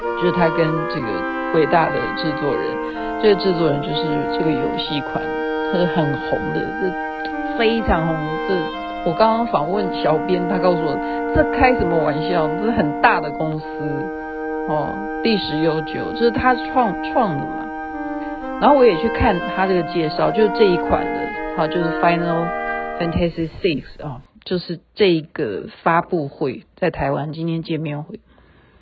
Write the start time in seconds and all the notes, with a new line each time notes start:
0.00 A#3 F4 A#4 D5
0.49 B3
0.76 G#4
0.96 C4 E4 G4 C5
1.96 D#4
2.45 A#3
2.93 A3 C5 F5
3.87 A#3 D4 A#4
4.83 D#3 D#4 G5
6.80 D#4
7.30 D4
7.76 C4 C5
8.24 A#3
8.72 G#3 F5
9.70 A#3 D4 A#4
13.56 D#3 D#4 G5
16.48 D#4
17.90 D4
18.39 C4 C5
18.90 A#3
19.38 G#3 F5
19.86 F3
20.32 A#3 D4 A#4
20.83 G#4
21.30 D#3 D#4 D#5
21.79 F4
22.27 A#3 G4